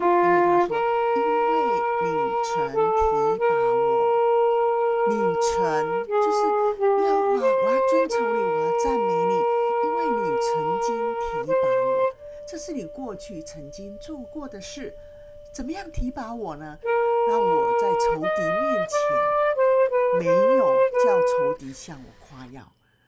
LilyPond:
\new Staff \with { instrumentName = "saxophone" } { \time 4/4 \tempo 4 = 89 f'4 ais'2. | a'4 ais'2.~ | ais'4 gis'4 g'4 c''4 | ais'1~ |
ais'4 c''4 d''2~ | d''1~ | d''4 ais'2 dis''4 | d''4 c''8 b'8 c''4 b'4 | }